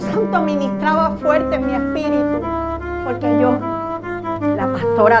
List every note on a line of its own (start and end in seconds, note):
0.01 1.19 G3
1.19 1.59 C4
1.59 1.99 C#4
2.01 2.41 D4
2.41 2.79 E4
2.79 3.19 F4
3.20 3.60 D4
3.60 4.00 E4
4.02 4.22 F4
4.22 4.40 E4
4.40 4.58 D4
4.58 4.78 C4
4.80 5.17 A#3